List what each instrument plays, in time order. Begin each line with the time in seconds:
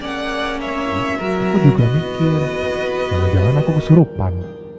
0.00 cello A#3, viola C#4, violin D5 F#5
0.60 violin C#5 E5
1.17 cello F#3, viola F#4, violin A#4
1.77 cello B3, violin B4 D#5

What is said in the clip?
Aku juga mikir, jangan-jangan aku kesurupan.